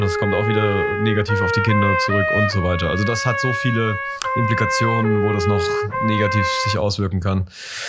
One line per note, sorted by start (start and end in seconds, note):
0.00 1.27 G#4
1.28 1.68 A#4
1.68 2.09 C5
2.09 2.51 D#5
2.51 4.20 C#5
4.23 5.03 C5
5.03 5.88 G#4
5.91 6.75 C5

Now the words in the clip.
das kommt auch wieder negativ auf die Kinder zurück und so weiter. Also das hat so viele Implikationen, wo das noch negativ sich auswirken kann.